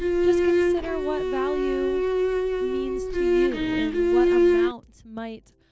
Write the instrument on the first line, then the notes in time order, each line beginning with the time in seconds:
viola
0.00 F4
0.85 F#4
3.13 F4
3.53 D#4
3.93 F4